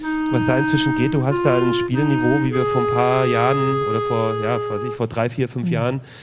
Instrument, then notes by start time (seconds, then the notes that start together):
clarinet
0.00 D#4
1.28 F4
1.91 D#4
2.49 G#4